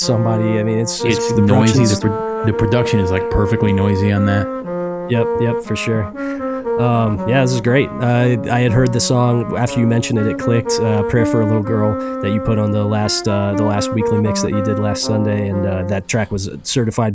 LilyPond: \new Staff \with { instrumentName = "bassoon" } { \time 4/4 \tempo 4 = 120 f2 ais4 a8 g8 | a4 ais2.~ | ais16 c'4 f4 ais4 gis8.~ | gis16 cis'8 c'8 ais8 gis8 fis4 gis8.~ |
gis16 cis4 fis4 gis4 cis8.~ | cis16 cis'8 c'8 ais4 d'4 c'8.~ | c'2 f'8 e'8 d'8 c'8 | ais8 g8 c'4 c4 f4 | }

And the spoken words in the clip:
somebody. I mean, it's It's, the noisy. The, pro- the production is like perfectly noisy on that. Yep, yep, for sure. Um, yeah, this is great. Uh, I had heard the song after you mentioned it. It clicked. Uh, "Prayer for a Little Girl" that you put on the last uh, the last weekly mix that you did last Sunday, and uh, that track was a certified